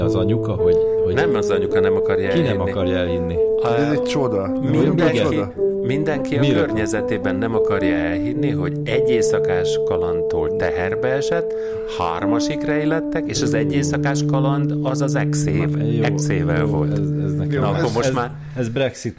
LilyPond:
\new Staff \with { instrumentName = "tuba" } { \time 4/4 \tempo 4 = 108 a,4 a4 gis4 a4 | b4 c'8 b8 a4 b4 | c'4 b4 g4 c'8 d'8 | e'8 b8 c'8 a8 d'4 d4 |
a1~ | a2 d'2 | d1~ | d1 | }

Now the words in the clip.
az anyuka, hogy, hogy Nem az anyuka nem akarja ki nem elhinni. akarja elhinni? A- Ez egy csoda. Mindenki, Csoda. Mindenki a Miracle. környezetében nem akarja elhinni, hogy egy éjszakás kalandtól teherbe esett, hármasikre illettek, és az egy éjszakás kaland az az exév, exével volt. Ez, ez nekem. Jó, Na, akkor ez, most ez, már- Ez Brexit